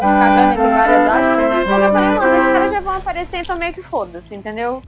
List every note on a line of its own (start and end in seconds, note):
0.00 0.55 G3
0.00 0.55 D4
0.00 0.54 B4
0.00 0.55 G5
0.54 0.82 A3
0.54 0.82 C4
0.54 1.09 A4
0.54 1.09 F5
0.83 1.11 B3
0.83 1.09 D4
1.09 1.65 C4
1.09 1.50 E4
1.09 1.37 G4
1.09 1.64 E5
1.37 1.92 C5
1.51 1.65 F4
1.65 2.19 G3
1.65 1.90 G4
1.65 2.19 D5
1.90 2.17 D4
1.90 2.20 B4
2.19 2.75 C4
2.19 2.74 E4
2.19 2.74 G4
2.19 2.73 C5